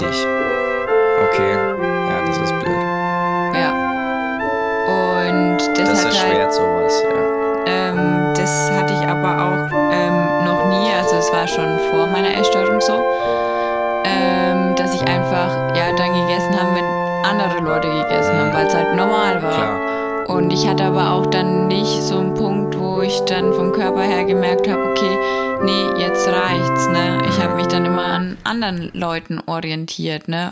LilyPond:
<<
  \new Staff \with { instrumentName = "trumpet" } { \time 4/4 \tempo 4 = 68 e''4 f''4 g''4 a''4 | g''4 a''4 f''4 e''4~ | e''4 fis''2 a''4~ | a''4 g''4 f''8 g''4.~ |
g''2 a''2 | f''4 g''8 f''8 e''4 d''4~ | d''1 | e''4 d''4 c''4 a'4 | }
  \new Staff \with { instrumentName = "horn" } { \time 4/4 c''1~ | c''8. ais'16 a'2.~ | a'2. d''4~ | d''4 g'4 c''4 d''4 |
c''1 | d''4 ais'4 a'4 fis'4~ | fis'2 g'2~ | g'4 f'4 e'4 f'4 | }
  \new Staff \with { instrumentName = "trombone" } { \time 4/4 g'4 a'4 g'4 f'4~ | f'8 e'2 d'4. | cis'4 d'2 f'4~ | f'4 e'4 f'2~ |
f'4 e'4 f'2~ | f'8 d'4. cis'4 a4~ | a2 b8 c'8 d'8 b8 | c'4. b8 c'2 | }
  \new Staff \with { instrumentName = "tuba" } { \time 4/4 c'8 b8 a8 g8 f8 e8 f4 | c'4 cis'4 d'4 a4~ | a4 d2 d'4 | ais8 a8 ais8 g8 a4 ais4 |
c'4 c4 f2 | ais8 a8 g4 a4 d4~ | d2 g8 a8 b8 g8 | c'4 g4 c4 f4 | }
>>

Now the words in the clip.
richtig. Okay, ja, das ist blöd. Ja. Und das, Das hat halt, erschwert sowas, ja. ähm, das hatte ich aber auch ähm, noch nie, also es war schon vor meiner Essstörung so, ähm, dass ich einfach, ja, dann gegessen habe, wenn andere Leute gegessen haben, weil es halt normal war. Mhm. Klar. Und ich hatte aber auch dann nicht so einen Punkt, wo ich dann vom Körper her gemerkt habe, okay, nee, jetzt reicht's, ne? Ich habe mich dann immer an anderen Leuten orientiert, ne?